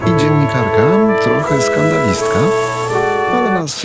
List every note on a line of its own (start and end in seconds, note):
0.00 0.71 A2
0.00 2.88 E4
0.00 1.44 A4
0.00 1.07 C#5
0.71 1.43 A3
1.07 1.43 D5
1.44 2.16 G#3
1.44 2.16 B4
1.44 2.17 E5
2.16 2.88 A3
2.16 3.60 A4
2.16 2.88 C#5
2.88 3.25 G#3
2.88 3.62 F#4
2.88 3.61 D5
3.27 3.62 F#3